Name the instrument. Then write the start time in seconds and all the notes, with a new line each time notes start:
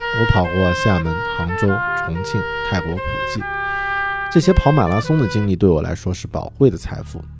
oboe
0.00 A#4
0.43 C5
1.04 A#4
1.48 A4
1.67 F4
2.14 A#4
2.96 C5
3.39 G4
4.42 C5
4.85 D5
5.04 B4